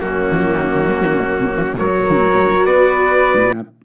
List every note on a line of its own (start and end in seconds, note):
0.00 1.76 F#2
0.00 1.76 A#3
0.00 1.78 C#4
0.00 1.77 F#4
1.76 2.65 F#3
1.76 3.52 F#4
1.76 2.65 A#4
1.76 2.66 C#5
2.65 3.53 B3
2.65 3.53 B4
2.65 3.53 D5